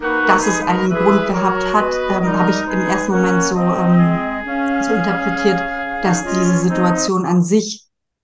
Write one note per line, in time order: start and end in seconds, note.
0.00 0.22 B3
0.00 0.89 D#4
0.00 0.41 F#4
0.00 0.89 B4
0.22 0.43 A#3
0.41 0.88 G#3
0.41 0.63 G#4
0.67 0.89 A#4
0.89 1.32 E3
0.89 1.35 G#4
0.89 1.32 B4
0.89 1.33 E5
1.32 1.77 F#3
1.32 2.22 F#4
1.32 1.76 A#4
1.32 1.78 C#5
1.76 2.22 B3
1.76 2.21 B4
1.76 2.66 D#5
2.22 2.64 G3
2.22 3.10 D#4
2.22 2.66 A#4
2.64 3.09 G#3
2.64 3.10 G#4
2.64 3.11 B4
3.10 3.54 A#3
3.10 3.55 C#4
3.10 3.54 F#4
3.10 3.54 C#5
3.54 3.99 C4
3.54 4.43 C4
3.54 3.97 D#4
3.54 4.43 D#5
3.97 4.44 G#3
3.97 7.08 G#4
4.43 5.99 C#4
4.43 5.33 C#4
4.43 6.24 F5
5.33 6.21 C#3
6.00 6.23 D#4
6.21 6.65 C#4
6.21 6.66 F4
6.21 6.44 D#5
6.44 6.66 C#5
6.66 7.08 C4
6.66 7.08 D#4
6.66 7.08 D#5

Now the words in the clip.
dass es einen Grund gehabt hat, ähm, habe ich im ersten Moment so, ähm, so interpretiert, dass diese Situation an sich